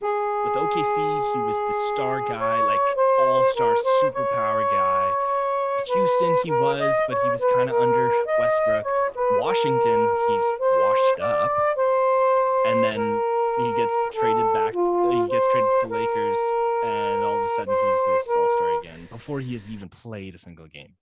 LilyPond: \new Staff \with { instrumentName = "saxophone" } { \time 4/4 \tempo 4 = 102 gis'1 | cis''4 c''4 ais'8 c''8 cis''4~ | cis''2 b'4 ais'8 dis''8 | cis''8 b'8 ais'4 dis''4 cis''8 b'8 |
ais'2 c''4 d''4 | c''2 ais'2 | a'4 f'4 c''4 ais'4~ | ais'2 c''4 ais'4 | }